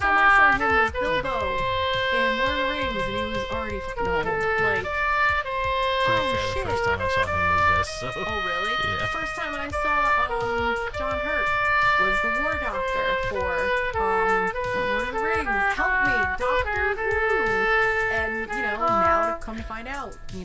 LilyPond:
\new Staff \with { instrumentName = "oboe" } { \time 4/4 \tempo 4 = 99 g'4 a'8 b'8 c''2~ | c''2~ c''8 ais'8 a'4 | d''4 c''2 ais'8 c''8 | d''4 dis''2. |
d''4 ais'4 d''2~ | d''4 c''4 b'4 a'4 | b'4 a'8 g'8 fis'4 b'8 gis'8 | a'2~ a'8 gis'8 e'4 | }